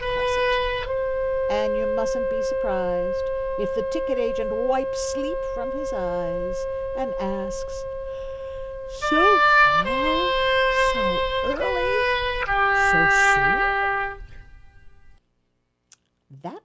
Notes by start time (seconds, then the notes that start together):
0.00 B4
0.86 C5
9.01 D5
9.84 C5
11.60 B4
12.47 G4